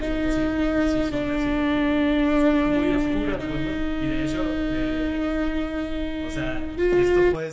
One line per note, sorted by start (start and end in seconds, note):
0.00 1.11 D#4
1.11 3.38 D4
3.38 6.78 D#4
6.78 7.34 F4